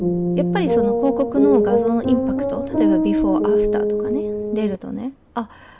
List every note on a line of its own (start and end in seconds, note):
0.00 0.66 F3
0.66 1.34 A#3
1.35 1.68 G#3
1.68 2.02 A#3
2.04 2.37 C4
2.37 2.71 C#4
2.73 3.38 D#4
3.38 4.74 G#3